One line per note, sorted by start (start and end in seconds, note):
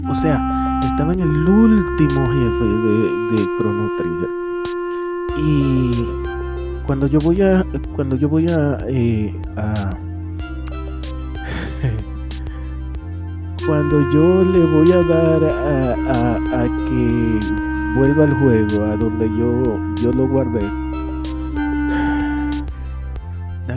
0.00 1.13 C4
1.17 6.81 F4
6.81 13.60 D#4
13.60 15.86 F4
15.90 21.51 D#4
21.51 22.65 D4